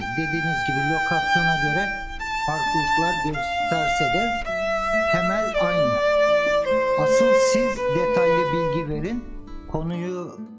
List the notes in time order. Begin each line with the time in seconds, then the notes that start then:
0.00 G5
2.19 A5
3.33 F5
4.44 E5
5.54 D5
6.64 C5
7.76 B4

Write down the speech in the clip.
dediğiniz gibi lokasyona göre farklılıklar gösterse de temel aynı. Asıl siz detaylı bilgi verin. Konuyu